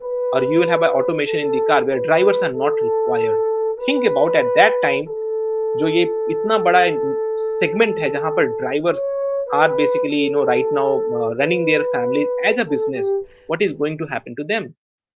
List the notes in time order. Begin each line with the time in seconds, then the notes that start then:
0.00 B4
1.24 A4
1.90 B4
2.53 A4
3.77 B4
5.06 A4
8.86 C#5
9.46 B4
10.09 A4
11.37 B4
12.66 A4
12.94 G4